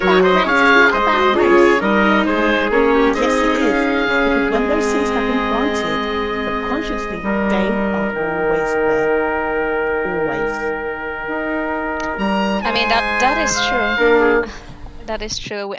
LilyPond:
<<
  \new Staff \with { instrumentName = "oboe" } { \time 4/4 \tempo 4 = 133 cis''8 dis''8 f''4 dis''4 cis''4 | dis''4 c''4 cis''4 dis''4 | f''2 dis''2~ | dis''1~ |
dis''2 g''2~ | g''1~ | g''2. ais''4 | gis''2 f''2 | }
  \new Staff \with { instrumentName = "trumpet" } { \time 4/4 ais'8 c''8 cis''4 c''4 gis'4 | ais'4 gis'4. g'8 gis'4~ | gis'1~ | gis'1 |
ais'1~ | ais'1~ | ais'1 | c''2. ais'8 gis'8 | }
  \new Staff \with { instrumentName = "viola" } { \time 4/4 fis'4 gis'4. fis'8 f'4 | dis'2 cis'4 dis'4~ | dis'4 cis'4 c'2~ | c'1 |
dis'1~ | dis'1~ | dis'1~ | dis'2. d'4 | }
  \new Staff \with { instrumentName = "bassoon" } { \time 4/4 fis4 cis'4 gis4 cis4 | g4 gis4 ais4 c'4 | cis'4 cis4 gis2~ | gis1 |
g2 dis2~ | dis1~ | dis4 dis'2 g4 | gis2. ais4 | }
>>